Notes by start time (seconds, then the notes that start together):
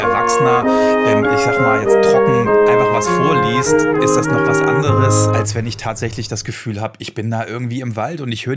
0.00 A#3 F4 A#4 C#5
0.60 C4 D#4 G#4 D#5
1.22 C#4 F5
1.55 C4
1.82 G3 A#3 A#4 D#5
2.13 C#5
2.41 G#3 D#4 G#4 C5
3.04 F3 F4 C#5
3.33 C#3 C5
3.65 D#3 A#3 A#4
3.93 C4 G#4
4.23 C#4 G4 A#4
4.85 G#2 C4 D#4 G#4